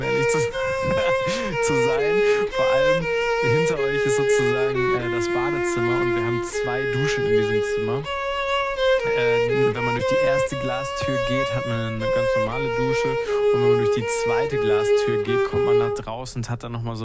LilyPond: \new Staff \with { instrumentName = "violin" } { \time 4/4 \tempo 4 = 120 ais'4 c''2 ais'4 | gis'4 c''4 ais'4. gis'8~ | gis'4. fis'8 f'2~ | f'4 gis'2. |
cis''4. c''8 ais'4 gis'8 ais'8 | c''4 cis''2. | c''4 ais'4. gis'4. | ais'4 gis'4. g'8 gis'4 | }